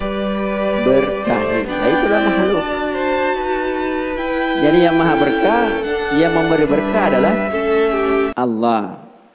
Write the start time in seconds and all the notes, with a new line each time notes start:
0.00 G3 G4 B4 D5
1.23 A3 C5
1.64 B3 D4 D5 G5
2.07 C4 E4
2.51 D4 F#4 A5
2.93 C5
3.33 D#4 B4
4.15 E4 G5
5.02 C#4 A4
5.82 D4 F#5
6.66 G3 B4 E5
7.50 A3 C#4 A4
7.91 G4